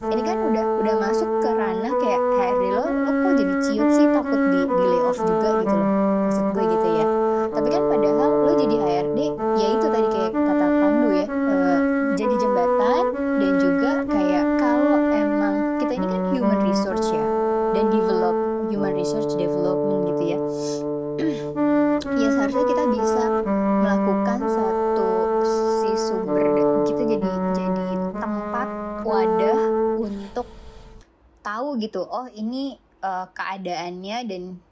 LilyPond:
\new Staff \with { instrumentName = "bassoon" } { \time 4/4 \tempo 4 = 64 a2 b4 cis'4 | d'8 cis'8 b8 a8 g4 a4 | d2 a4 d'4 | cis'4 b4 cis'4 d'4~ |
d'4 fis8 g8 a2 | d2. d'8 cis'8 | b8 a8 g4 a2 | d4 fis4 gis4 a4 | }